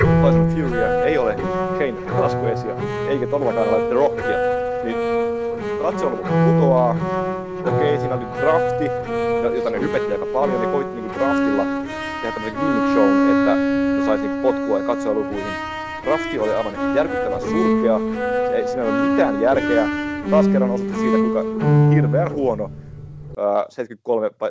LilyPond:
\new Staff \with { instrumentName = "double bass" } { \time 4/4 \tempo 4 = 86 e4 b4 fis4 b,4 | gis4 ais4 b4 ais4 | gis8 fis8 e4 fis4 b,4 | b4 ais4 gis4 fis4 |
cis'4 dis'4 cis'2~ | cis'2 dis'4 e'8 dis'8 | cis'8 b8 a4 b4 cis'4 | d'4 g4 a4 d4 | }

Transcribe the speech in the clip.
Tyson Furya, ei ole Kane Velasquezia, eikä todellakaan ole The Rockia, niin katseluvu putoaa. Okei, siinä oli drafti, no, jota ne hypetti aika paljon. Ne koitti niin kuin draftilla tehdä tämmöisen gimmick shown, että ne saisi niin kuin potkua katsojalukuihin. Drafti oli aivan järkyttävän surkea. Se siinä ei ole mitään järkeä. Taas kerran osoitus siitä, kuinka hirveän huono ää, 73